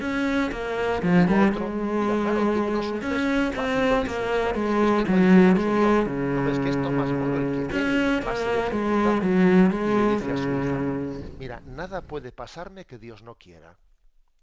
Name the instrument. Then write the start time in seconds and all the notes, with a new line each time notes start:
cello
0.00 C#4
0.51 A#3
1.02 F3
1.27 G3
1.51 G#3
3.01 C#4
3.55 C4
4.06 A#3
4.54 G#3
5.07 F#3
5.56 G#3
6.05 C#3
7.71 C#4
8.22 A#3
8.71 G#3
9.21 F#3
9.70 G#3
10.20 C#3